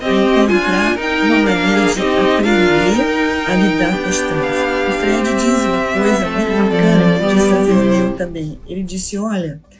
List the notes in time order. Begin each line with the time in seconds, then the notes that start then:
0.00 C4 G4 D#5
0.48 D4 F4 G#5
0.94 D#4 A#4
1.01 G5
1.46 A#3 D4 F5
1.73 G#4
1.96 C4 D#4 G4 D#5
2.43 D4 F4 A#4 F5
2.92 D#4 G5
3.90 B3 D4 G4
4.42 F5
5.01 C4
5.24 C4 E5
5.97 B3
6.22 A3 A4
6.47 G3
6.70 F3 D5
7.19 G3 B3 G4
7.67 C3 E4 C5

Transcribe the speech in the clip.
a encontrar uma maneira de aprender a lidar com o estresse. O Fred diz uma coisa muito bacana que ele disse nessa reunião também. Ele disse: olha,